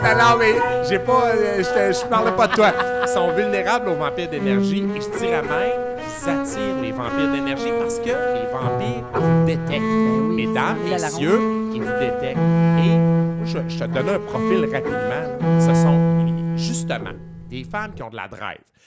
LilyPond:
\new Staff \with { instrumentName = "double bass" } { \time 4/4 \tempo 4 = 113 b,4 b4 ais4 b4 | fis4 b2.~ | b16 g4 gis8 ais8 b4 dis'8 cis'16~ | cis'16 c'4 cis'4 ais4 b8.~ |
b16 b,4 e4 a4.~ a16~ | a16 gis4 a4 b4 e8.~ | e2~ e16 gis8. a4 | b4 e2. | }